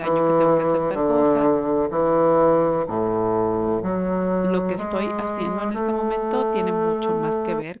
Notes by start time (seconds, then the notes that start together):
0.02 E3
0.93 D3
1.90 E3
2.87 A2
3.82 F#3
4.77 G#3
5.73 A3